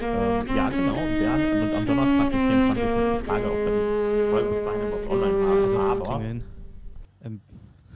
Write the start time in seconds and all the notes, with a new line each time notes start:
0.00 A#3
0.47 C4
0.71 C#4
0.95 D#4
1.86 C#4
2.30 C4
2.75 A#3
3.26 G#3
5.09 G3